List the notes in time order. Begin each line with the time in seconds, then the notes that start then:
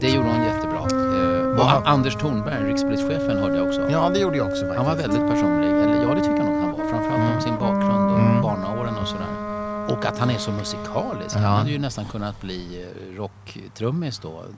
0.00 D#4
0.82 C4
1.68 G#3
2.52 C#4
5.06 D4
6.76 D#4
7.60 G3
8.45 G#3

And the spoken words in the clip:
Det gjorde hon jättebra. Eh, och Vad- Anders Thornberg, rikspolischefen, hörde jag också. Ja, det gjorde jag också faktiskt. Han var väldigt personlig. Eller, ja, det tycker jag nog han var. Framförallt Mm. om sin bakgrund och barnaåren och sådär. Och att han är så musikalisk. Ja. Han hade ju nästan kunnat bli eh, rocktrummis då.